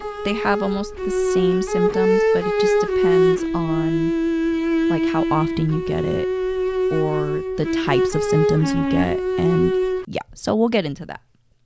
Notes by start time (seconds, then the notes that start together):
0.00 G#4
0.97 F#4
1.67 G#4
1.93 A4
2.41 G#4
2.88 F#4
3.38 E4
5.69 F#4
7.64 E4
7.85 F#4
8.11 G#4
8.60 C#4
9.06 F#4